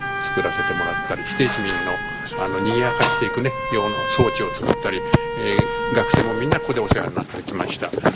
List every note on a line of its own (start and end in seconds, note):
0.00 1.14 G4
1.14 2.30 G#4
2.31 3.44 A#4
3.44 4.59 C5
4.62 6.93 A#4